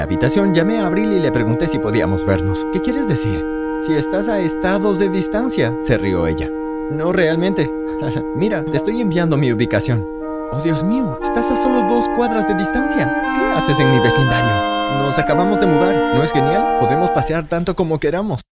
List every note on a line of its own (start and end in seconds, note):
0.00 11.18 D#4
0.00 2.03 D#4
0.00 13.22 A#4
0.00 11.19 G5
2.03 10.17 D#3
10.19 11.21 D#4
11.18 12.22 D4
11.18 12.20 F4
11.18 12.21 G#5
12.20 15.23 D#4
12.20 12.74 D#4
12.20 14.25 G5
12.75 13.24 D4
13.22 13.75 C4
13.22 15.25 C5
13.75 14.23 A#3
14.23 15.25 G#3
14.23 16.29 F5
15.23 16.29 A#3
15.23 16.25 D4
15.23 17.31 A#4
16.25 17.26 A#3
16.25 17.32 G5
16.33 17.35 D#3